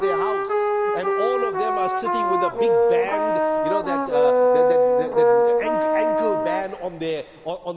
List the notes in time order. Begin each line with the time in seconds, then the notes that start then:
0.00 G4
0.48 G#4
1.02 G4
1.53 F#4
2.04 F4
2.54 A#3
3.10 D#4
3.84 C#4
4.09 B3
5.12 A#3
5.63 D#4